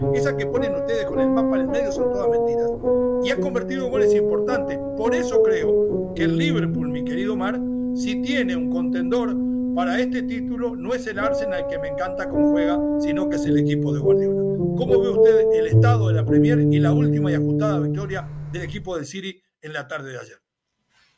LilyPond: \new Staff \with { instrumentName = "tuba" } { \time 4/4 \tempo 4 = 107 cis4 cis'4 c'4 cis'8 b8 | ais4 b4 fis4 gis4 | cis'4 b8 a8 gis8 fis8 e4 | b1~ |
b1 | cis'2 d'2 | d4 g4 f8 g8 a4 | a,4 d2. | }